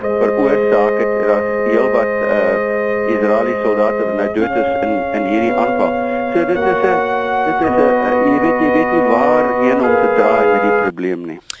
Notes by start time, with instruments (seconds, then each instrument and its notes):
0.00 tuba G#3, trombone G#4, horn C5, trumpet D#5
4.38 tuba C#4, horn C#5, trumpet F5
5.44 tuba B3
6.54 tuba A#3, trombone F#4, trumpet F#5
7.63 tuba B3, horn B4, trumpet D#5
9.82 tuba A#3, trombone G#4, trumpet F5
10.34 tuba G#3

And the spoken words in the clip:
veroorsaak het daar's heelwat uh Israeliese soldate wat nou dood is in in hierdie aanval. So dit is 'n dit is 'n uh, jy weet jy weet nie waarheen om te draai met die probleem nie.